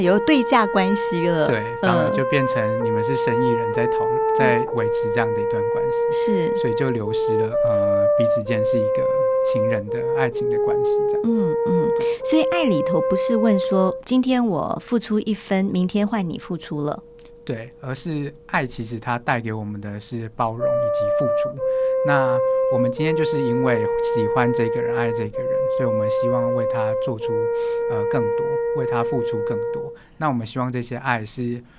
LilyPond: \new Staff \with { instrumentName = "horn" } { \time 4/4 \tempo 4 = 64 ais'2 c''4 ais'4 | a'4 ais'2~ ais'8 a'8 | d''4 c''4. ais'8 gis'4 | ais'4 c''2 ais'4~ |
ais'1~ | ais'2 d''4 c''4~ | c''8 ais'2~ ais'8 c''4~ | c''4 ais'2. | }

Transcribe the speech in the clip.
有对价关系了，对，反而就变成你们是生意人在讨论，在维持这样的一段关系，是，所以就流失了呃彼此间是一个情人的爱情的关系，这样。嗯嗯，所以爱里头不是问说今天我付出一分，明天换你付出了。对，而是爱，其实它带给我们的是包容以及付出。那我们今天就是因为喜欢这个人，爱这个人，所以我们希望为他做出呃更多，为他付出更多。那我们希望这些爱是